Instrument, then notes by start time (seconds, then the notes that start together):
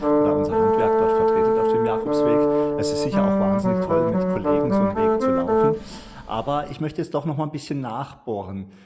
bassoon
0.00 D3
0.50 A3
2.04 D3
3.11 G3
3.62 F#3
3.86 E3
4.12 F#3
4.42 D3
4.68 G3
4.93 A3
5.18 C4
5.45 A3